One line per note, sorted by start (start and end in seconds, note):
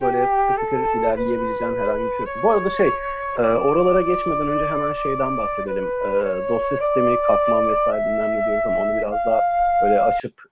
0.01 0.57 G4
0.57 1.13 A4
1.15 2.25 B4
2.25 3.39 C#5
3.40 5.66 D5
5.66 6.23 B4
6.23 6.79 C#5
6.79 7.91 D5
7.91 9.04 E5
9.10 10.20 F5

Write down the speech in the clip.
böyle tıkır tıkır ilerleyebileceğin herhangi bir şey yoktu. Bu arada şey e, oralara geçmeden önce hemen şeyden bahsedelim. E, dosya sistemi, katman vesaire bilmem ne diyoruz ama onu biraz daha böyle açıp